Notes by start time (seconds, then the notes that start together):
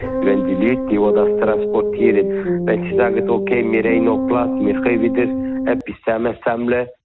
0.01 C4
0.97 G#3
1.96 G3
2.44 F3
2.90 G3
3.86 C4